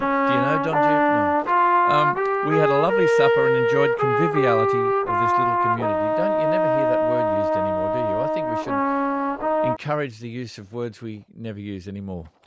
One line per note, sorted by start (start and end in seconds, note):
0.00 0.72 C#4
0.73 1.45 D4
1.46 2.15 F4
2.15 2.50 G4
2.50 2.87 G#4
2.88 3.97 A#4
3.98 4.33 G#4
4.33 5.05 G4
5.06 5.78 F4
5.81 8.66 D#4
8.66 9.38 C#4
9.41 9.77 D#4